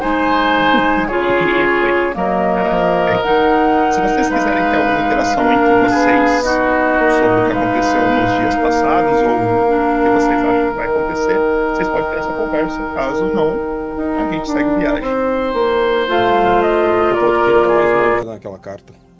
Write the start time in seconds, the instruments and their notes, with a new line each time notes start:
0.00 bassoon G#3, clarinet D#4, oboe C5, flute G#5
1.07 bassoon C#3, clarinet F4, oboe G#4, flute C#5
2.13 bassoon F#3, clarinet A#3, oboe A#4, flute D#5
2.69 bassoon F3
3.22 bassoon D#3, clarinet D#4, flute F#5
4.29 bassoon G#3, oboe B4, flute F5
5.35 bassoon A#3, clarinet D4, oboe A#4
5.90 bassoon B3, oboe G#4
6.42 clarinet D#4, oboe F#4, flute D#5
6.98 bassoon A#3
7.51 bassoon G#3, oboe B4, flute F5
8.56 bassoon A#3, oboe A#4
9.67 clarinet D4
10.71 bassoon D#3, clarinet D#4, flute G5
13.96 bassoon D#4
14.46 bassoon D4
15.00 bassoon C4, oboe C5
15.53 bassoon A#3
16.08 bassoon A3, clarinet F4, flute F5
16.62 flute D#5
17.13 bassoon A#3, oboe A#4, flute D5
17.67 oboe G#4